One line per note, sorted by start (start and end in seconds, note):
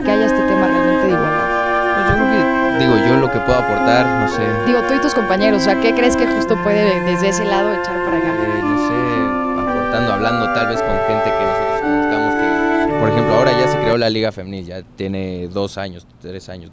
0.00 1.08 C4
0.00 1.07 D#4
0.00 1.09 C5
0.00 1.09 G#5
1.08 2.15 A#3
1.08 2.14 F4
1.08 2.16 D5
1.08 3.23 G5
2.14 3.23 C4
2.14 3.21 E4
2.14 2.71 C5
2.73 3.26 A#4
3.23 3.76 C#4
3.23 5.37 F4
3.23 4.30 G#4
3.23 4.30 F5
3.77 4.31 C4
4.30 5.38 A#3
4.30 5.37 C#5
4.30 6.45 G5
5.38 6.46 C4
5.38 6.45 E4
5.38 8.59 C5
6.45 7.49 F3
6.45 9.66 F4
6.45 9.66 A5
7.49 8.03 F4
8.06 8.60 E4
8.60 9.14 D4
8.60 10.74 D5
9.14 9.66 C4
9.66 10.73 B3
9.66 12.35 G4
9.66 10.19 G5
10.19 10.73 F5
10.73 11.81 C#4
10.73 13.93 A4
10.73 11.80 E5
11.80 12.87 D4
11.80 12.87 F#5
12.35 12.89 E4
12.87 13.93 D3
12.87 13.93 F#4
12.87 13.93 D5